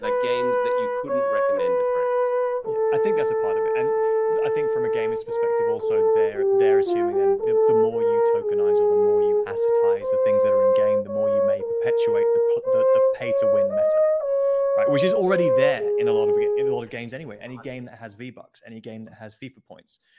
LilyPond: \new Staff \with { instrumentName = "horn" } { \time 4/4 \tempo 4 = 114 b'2 cis''4 b'4~ | b'4 a'2.~ | a'2 ais'4 a'4 | g'4 f'8 g'8 a'4 ais'4 |
gis'2 ais'4 c''4~ | c''4 cis''4 ais'2 | c''4 cis''4 dis''4 cis''4~ | cis''4 c''4 gis'2 | }